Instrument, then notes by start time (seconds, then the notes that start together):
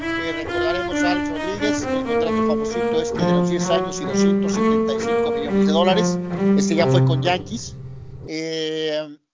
double bass
0.00 E4
0.48 F4
0.91 D4
1.36 D#4
1.59 D4
1.83 C4
2.05 A#3
2.26 A3
2.71 A#3
3.18 F3
3.62 F#3
4.09 G3
4.55 A3
5.02 A#3
5.48 G3
5.89 F3
6.36 G3
6.81 C3